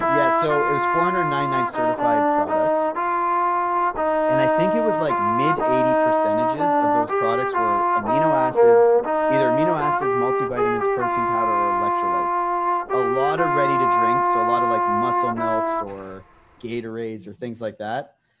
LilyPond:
\new Staff \with { instrumentName = "trombone" } { \time 4/4 \tempo 4 = 121 e'4 f'2~ f'8 dis'8 | d'4 dis'4 f'2 | dis'2~ dis'16 f'4 dis'8.~ | dis'4~ dis'16 d'4 g'4 f'8.~ |
f'16 dis'4 ais4 dis'4. f'16~ | f'16 g'4 gis'8 g'8 f'4.~ f'16~ | f'2 g'4 f'4~ | f'2. e'4 | }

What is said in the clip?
Yeah, so it was 499 certified products. And I think it was like mid 80 percentages of those products were amino acids, either amino acids, multivitamins, protein powder, or electrolytes. A lot of ready to drink, so a lot of like muscle milks or Gatorades or things like that.